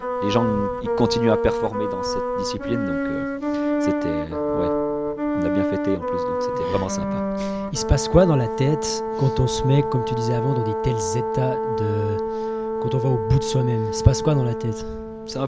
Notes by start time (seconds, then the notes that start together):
0.00 B3
0.85 A#3
1.71 B3
2.58 C#4
3.40 D4
4.29 D3
5.16 D4
5.99 B3
6.85 G3
7.73 A3